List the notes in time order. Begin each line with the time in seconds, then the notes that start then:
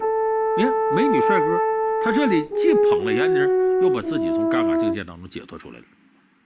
0.00 A4
2.50 G#4
2.99 F#4
4.02 E4